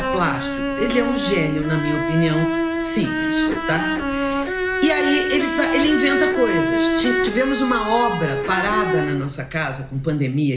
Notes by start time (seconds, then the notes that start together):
0.00 C4
0.21 C#4
1.62 E4
3.04 D#4
3.54 E4
3.77 D#4
3.99 C#4
4.46 F#4
5.39 E4
5.87 F#4
6.34 E4
7.04 F#4
7.27 G#4
8.47 F4
8.71 F#4